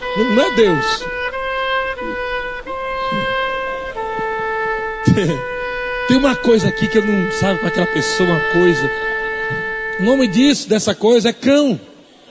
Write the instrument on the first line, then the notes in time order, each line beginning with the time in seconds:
oboe
0.01 B4
0.64 A4
1.00 B4
1.31 C5
1.96 B4
2.65 C5
3.95 A4
5.27 B4
6.58 A4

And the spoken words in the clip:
Não é Deus. Tem uma coisa aqui que eu não sabe com aquela pessoa, uma coisa. O nome disso, dessa coisa, é cão.